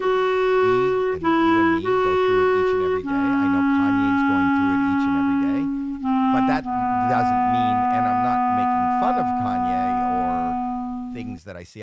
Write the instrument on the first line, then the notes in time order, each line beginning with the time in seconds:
clarinet
0.00 F#4
1.21 E4
1.81 F#4
3.02 C#4
6.00 C4
6.61 B3